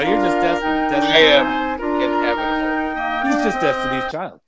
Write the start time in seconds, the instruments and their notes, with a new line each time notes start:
0.00 bassoon D4, clarinet F4, oboe A#4, flute F5
0.60 clarinet D#4, bassoon D#4, flute G5
0.90 bassoon D4
1.18 bassoon C4, oboe C5, flute G#5
1.78 bassoon D4, clarinet F4, oboe A#4, flute A#5
2.35 bassoon D#4, clarinet D#4, flute G5
2.95 clarinet A#3, oboe D#5
3.25 bassoon D4, oboe D5
3.37 oboe D#5
3.52 bassoon C4, clarinet C4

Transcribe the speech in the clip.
You're just Destiny. Destiny's I am. child. inevitable. He's just Destiny's child.